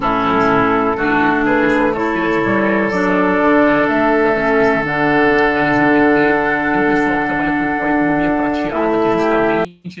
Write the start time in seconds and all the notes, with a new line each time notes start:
0.00 A2 C#4 E4 A4
0.96 A3 D4 F#4
1.45 G#4 B4
1.93 E4 A4 C#5
2.44 G3
2.90 F#3 D4 D5
3.41 D3
3.87 A3 E5
4.34 C#4
4.83 D3 D4 F#5
7.76 D4
8.70 A3 E4 E5
9.17 G4